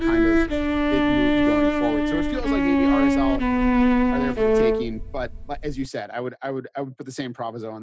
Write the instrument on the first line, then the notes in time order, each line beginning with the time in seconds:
viola
0.00 E4
0.49 D4
2.43 C#4
3.38 B3
4.35 A3